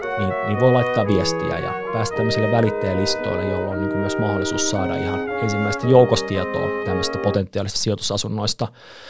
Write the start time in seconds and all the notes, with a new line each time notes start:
0.00 A#3 F#4 C#5 F#5
0.29 E5
0.53 B3 B4 D#5
1.04 E3 G#4 C#5
1.57 F#3 F#4 A#4
1.85 F4
2.10 G3 D#4 D#5
2.64 G#3 B4
2.92 A#3 G4
3.16 B3 G#4
3.45 C#4
3.71 D#4 G4 A#4
4.74 C4 G#4 F#5
5.26 C#4 F5
5.80 G3 A#4 D#5
6.30 G#3 C4 G#4
6.85 A#3 C#4
7.13 G4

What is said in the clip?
niin, niin voi laittaa viestiä ja päästä tämmöiselle välittäjälistoille, jolloin on niin myös mahdollisuus saada ihan ensimmäistä joukostietoa tämmöistä potentiaalista sijoitusasunnoista.